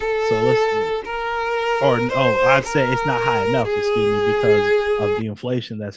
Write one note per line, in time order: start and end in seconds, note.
0.00 1.02 A4
1.04 2.09 A#4
2.09 2.61 C5
2.65 3.64 A#4
3.64 5.21 G#4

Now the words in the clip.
So let's or no, I'd say it's not high enough, excuse me, because of the inflation that's